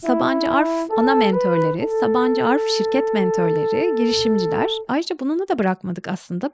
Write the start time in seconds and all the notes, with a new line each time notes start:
0.02 E4
0.89 A4
1.32 B4
1.79 A4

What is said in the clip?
Sabancı Arf ana mentörleri, Sabancı Arf şirket mentörleri, girişimciler. Ayrıca bununla da bırakmadık aslında.